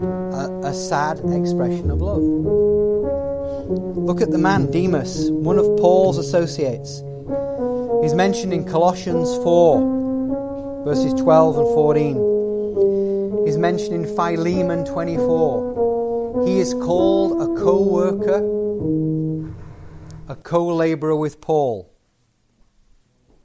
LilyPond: \new Staff \with { instrumentName = "tuba" } { \time 4/4 \tempo 4 = 99 fis2 f4 dis,8 dis8 | gis4 cis'4 fis8 f8 dis8 cis8 | fis8 dis8 gis4 cis2 | cis'8 b8 ais4 fis4 b4 |
c'4 cis'4 c'4 ais4 | gis4 g4 gis2 | cis'4 b4 ais4 b4 | e'4 g4 gis4 dis4 | }